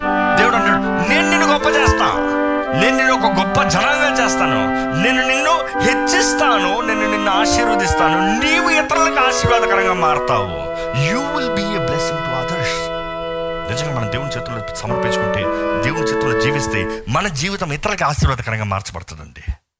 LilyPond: <<
  \new Staff \with { instrumentName = "flute" } { \time 4/4 \tempo 4 = 113 g'4. a'8 b'4 c''4 | d''4 e''4 d''4 e''4~ | e''2~ e''8. g''4~ g''16~ | g''8. dis''4 f''4 g''4 gis''16~ |
gis''8. e''2 dis''4 e''16~ | e''1~ | e''1 | d''2 cis''2 | }
  \new Staff \with { instrumentName = "oboe" } { \time 4/4 d'4 e'8 fis'8 g'4 a'4 | g'1~ | g'1~ | g'8. c''4. ais'4. gis'16~ |
gis'8. cis''2 b'4~ b'16~ | b'1~ | b'1 | a'4 b'4 a'2 | }
  \new Staff \with { instrumentName = "clarinet" } { \time 4/4 b4 c'4 d'4 e'4 | d'4 c'4. b8 c'4~ | c'2~ c'8. d'4~ d'16~ | d'8. dis'4 f'4 dis'4~ dis'16~ |
dis'8. gis'4 fis'2 gis'16~ | gis'1~ | gis'1 | fis'4 e'2. | }
  \new Staff \with { instrumentName = "bassoon" } { \time 4/4 g,4 g2 a4 | b4 c'4 g4 c4~ | c4.~ c16 c'4 b4~ b16~ | b8. c'4 d'4 dis'4 c'16~ |
c'8. cis'8 b8 ais4 b4 e16~ | e1~ | e1 | fis4 gis4 a2 | }
>>